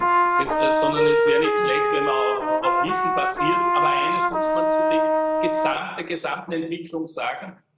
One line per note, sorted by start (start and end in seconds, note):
0.00 0.46 F4
0.50 0.95 D#4
0.95 1.43 A#4
1.43 2.39 G#4
2.40 2.62 D#4
2.62 2.86 F4
2.87 3.35 F#4
3.36 4.32 F4
4.32 5.76 D#4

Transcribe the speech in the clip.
es, äh, sondern es wäre nicht schlecht, wenn man auf, auf Wissen basiert. Aber eines muss man zu der gesamten, gesamten Entwicklung sagen.